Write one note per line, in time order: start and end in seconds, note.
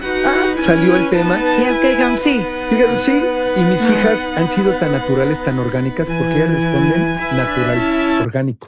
0.00 0.58 D#4
0.00 0.54 F#4
0.00 7.18 B4
0.00 0.55 F#5
0.54 1.15 C#4
0.54 1.09 E4
0.54 1.11 G#5
1.12 1.69 B3
1.12 1.66 D#4
1.12 1.63 A5
1.63 2.21 E4
1.63 2.18 G#5
2.21 6.06 B3
2.21 6.06 D#4
2.21 6.07 F#5
6.06 7.17 E3
6.06 7.16 E4
6.06 7.71 G#5
7.18 7.45 E4
7.18 7.73 B4
7.18 8.25 E5
7.46 7.73 D4
7.71 8.25 C#4
7.71 8.25 E4
7.71 8.25 A5